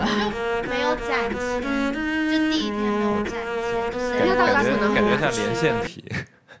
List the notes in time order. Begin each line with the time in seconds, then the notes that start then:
0.00 G#3
0.31 A#3
0.66 B3
0.98 A#3
1.32 B3
1.62 C#4
1.94 D#4
2.60 G#3
3.28 A#3
3.92 B3
4.57 G#3
5.19 A#3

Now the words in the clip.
我 就没有展签，就第一天没有展签，就谁因为大家感觉可能很难感觉像连线题，